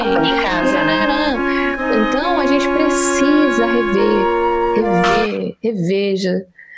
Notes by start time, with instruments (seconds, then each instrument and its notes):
0.00 bassoon A#3, clarinet C#4, oboe A#4, flute G5
0.44 bassoon G#3, clarinet D#4, oboe C5, flute G#5
1.31 bassoon C#4, clarinet F4, oboe C#5
1.75 bassoon C4, clarinet D#4, oboe D#5
2.20 bassoon C#4, clarinet F4, oboe C#5
3.96 bassoon A#3, flute A#5
4.80 oboe D5, flute F5